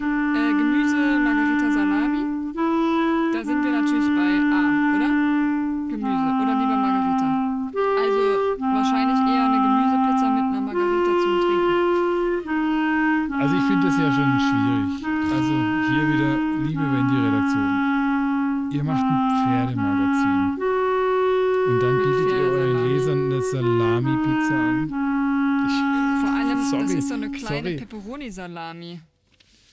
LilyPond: \new Staff \with { instrumentName = "clarinet" } { \time 4/4 \tempo 4 = 70 d'2. e'4 | d'2. c'4~ | c'4 g'4 c'2~ | c'8 f'2 dis'4 cis'8~ |
cis'4. dis'2 cis'8~ | cis'2 c'4 cis'4 | fis'2.~ fis'8 f'8 | dis'4 cis'2. | }